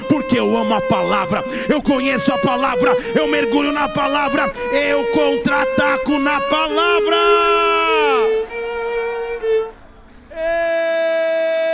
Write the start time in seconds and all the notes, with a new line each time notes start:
0.00 C5
1.86 C#5
2.71 B4
3.02 A#4
3.63 D#5
4.23 C#5
4.55 B4
4.83 A#4
5.46 C5
6.08 C#5
6.68 G#4
7.85 A4
8.49 A#4
9.40 A4